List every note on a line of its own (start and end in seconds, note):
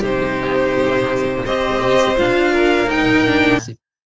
0.00 1.43 C3
0.00 1.45 D#4
0.00 1.43 G4
0.00 1.46 C5
1.45 2.17 C4
1.45 2.15 G4
1.45 2.51 C5
1.45 2.17 D#5
2.15 2.86 D4
2.15 2.86 F4
2.15 2.90 F5
2.51 3.59 A#4
2.86 3.58 D#4
2.86 3.25 D#4
2.86 3.59 G5
3.25 3.59 D4